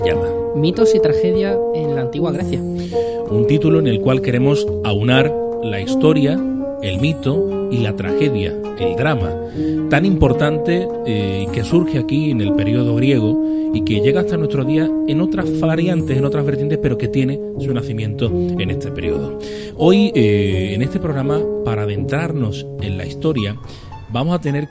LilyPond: \new Staff \with { instrumentName = "tuba" } { \time 4/4 \tempo 4 = 82 ais4 a4 ais4 f4 | ais8 gis8 g4 gis4 ais4 | c'4 cis'4 g4 gis4 | ais4 dis4 ais2 |
dis'4 d'4 dis'4 gis4 | dis'4 dis4 gis2 | cis4 f8 cis8 gis4 ais8 gis8 | fis4 gis4 cis2 | }